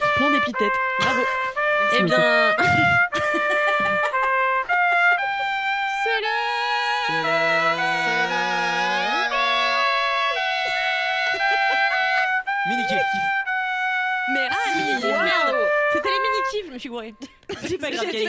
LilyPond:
\new Staff \with { instrumentName = "trumpet" } { \time 4/4 \tempo 4 = 116 d''4 c''2 d''4 | dis''4 f''4 d''2 | c''4 f''4 g''2 | gis''2 e''4 fis''4 |
gis''2 cis''2 | fis''2 g''4 fis''4 | g''2 fis''2 | g''4 e''4 d''4 c''4 | }